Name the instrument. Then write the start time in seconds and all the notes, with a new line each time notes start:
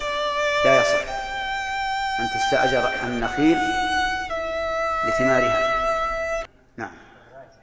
violin
0.00 D5
1.07 G5
3.23 F#5
4.29 E5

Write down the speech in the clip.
لا يصح أن تستأجر النخيل لثمارها. نعم.